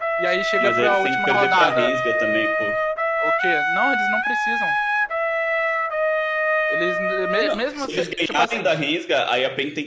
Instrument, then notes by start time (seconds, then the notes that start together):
trumpet
0.00 E5
0.82 F#5
1.69 D#5
2.96 E5
3.39 F#5
4.23 G#5
5.09 E5
5.90 D#5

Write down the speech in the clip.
E aí chega Mas pra eles têm que última perder pra rodada. Rensga também, pô. O quê? Não, eles não precisam. Eles, me- Não, mesmo se eles tipo ganharem assim, da Rensga, aí a PEN tem